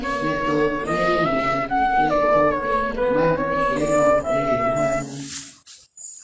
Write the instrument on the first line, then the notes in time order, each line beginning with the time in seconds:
flute
0.02 C#5
0.86 D#5
1.25 E5
1.68 F#5
2.09 D5
2.50 C#5
2.95 B4
3.36 C#5
3.80 D5
4.23 E5